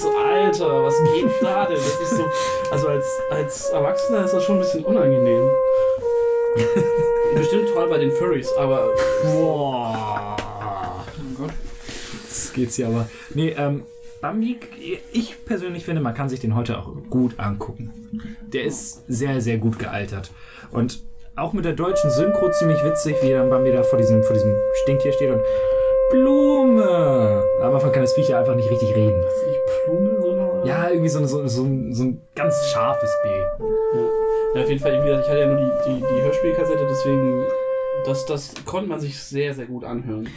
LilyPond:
\new Staff \with { instrumentName = "horn" } { \time 4/4 \tempo 4 = 50 gis'8 ais'8 c''2 cis''4 | c''4 ais'2 c''4 | ais'1~ | ais'1~ |
ais'2~ ais'16 d''4 c''8.~ | c''1~ | c''2. d''4 | a'4 d''4 c''2 | }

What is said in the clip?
so, Alter, was geht da denn? Das ist so, also als, als Erwachsener ist das schon ein bisschen unangenehm. Bestimmt toll bei den Furries, aber Boah. Oh Gott. Jetzt geht's hier aber. Nee, ähm, Bambi, ich persönlich finde, man kann sich den heute auch gut angucken. Der ist sehr, sehr gut gealtert. Und auch mit der deutschen Synchro ziemlich witzig, wie dann Bambi da vor diesem, vor diesem Stinktier steht und Blume. Am Anfang kann das Viech ja einfach nicht richtig reden. nicht Blume, sondern. Ja, irgendwie so, ein- so, so, so ein ganz scharfes B. Ja. ja, auf jeden Fall, wie gesagt, ich hatte ja nur die, die, die Hörspielkassette, deswegen, das, das konnte man sich sehr, sehr gut anhören.